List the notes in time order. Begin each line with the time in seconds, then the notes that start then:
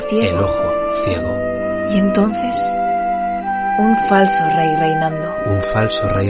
0.00 D5
1.12 D#5
2.28 F5
3.41 G5
5.09 D#5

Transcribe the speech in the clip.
ciego. El ojo ciego. Y entonces un falso rey reinando. Un falso rey